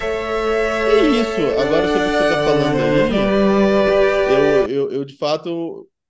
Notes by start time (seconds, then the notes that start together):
0.00 A3 A4 C#5 E5
1.56 D4 D5 F#5
2.35 D3
2.72 C5
3.08 G3 G4 D5
3.16 B4
3.89 G4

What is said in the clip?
é isso. Agora, sobre o que você está falando aí, eu, eu, eu de fato